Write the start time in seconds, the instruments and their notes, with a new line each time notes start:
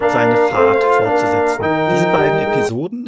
0.00 tuba A#3, trombone D4, horn A#4, trumpet F5
0.53 tuba A3, trombone C4, horn C5
0.81 trombone F4
1.03 tuba A#3, trombone D4, horn A#4
1.61 tuba D#3, trombone D#4, trumpet G5
1.87 tuba F3
2.16 tuba G3
2.45 tuba G#3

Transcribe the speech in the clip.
seine Fahrt fortzusetzen. Diese beiden Episoden